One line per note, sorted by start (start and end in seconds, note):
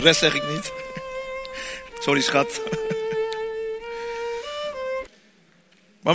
0.00 0.63 D5
0.63 1.89 C5
1.90 2.53 A#4
2.53 3.80 A4
3.80 4.42 A#4
4.42 4.72 D5
4.72 5.04 C5